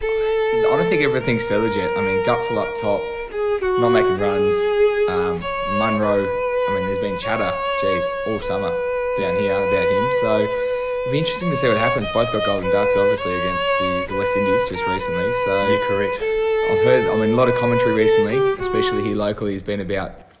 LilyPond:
\new Staff \with { instrumentName = "violin" } { \time 4/4 \tempo 4 = 100 a'2 ais'2~ | ais'4. gis'8 fis'4 gis'4~ | gis'4 cis''4 b'2 | cis''2 b'2~ |
b'2. cis''4 | dis''4 b'4 cis''4. b'8~ | b'8 ais'8 b'2 a'4~ | a'4 b'4 a'8 g'8 fis'4 | }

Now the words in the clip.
I don't think everything's settled yet. I mean, Guptill up top, not making runs. Um, Munro, I mean, there's been chatter, geez, all summer down here about him. So it'll be interesting to see what happens. Both got golden ducks, obviously, against the, the West Indies just recently. So you're correct. I've heard, I mean, a lot of commentary recently, especially here locally, has been about